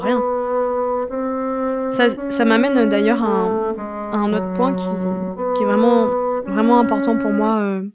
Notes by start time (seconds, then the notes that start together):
0.00 B3
1.09 C4
2.15 C#4
3.20 A3
3.76 G#3
4.30 F#3
5.36 B3
6.43 C#4